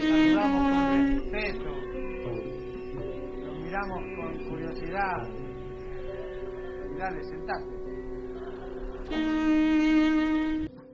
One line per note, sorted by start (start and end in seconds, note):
0.00 0.39 D#4
0.41 1.19 C#4
1.19 9.08 F#4
9.10 10.67 D#4